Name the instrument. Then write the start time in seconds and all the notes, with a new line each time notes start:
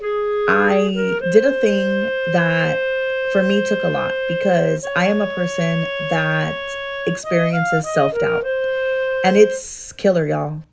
clarinet
0.00 G#4
0.94 A#4
1.20 C5
4.82 C#5
7.22 D#5
7.52 F5
7.82 D#5
8.12 A#4
8.42 C5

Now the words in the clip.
I did a thing that for me took a lot because I am a person that experiences self doubt. And it's killer, y'all.